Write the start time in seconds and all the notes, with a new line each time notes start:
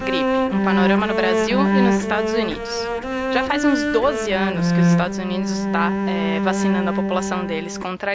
0.00 C4
0.50 G3
1.01 A3
1.50 G3
2.01 A3
2.53 A#3
3.02 C4
3.50 D4
4.04 A3
4.30 G3
4.54 F3
5.04 G3